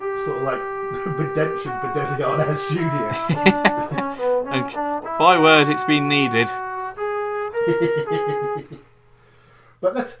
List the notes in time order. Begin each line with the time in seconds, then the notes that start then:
0.00 G4
1.65 F#4
2.21 G4
2.78 E4
3.34 D4
3.90 C#4
4.17 B3
4.44 C#4
4.74 D4
5.04 E4
5.29 F#4
6.96 G#4
7.53 A#4
8.06 G#4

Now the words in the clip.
sort of like redemption for Desi Arnaz Jr. and by word, it's been needed. but let's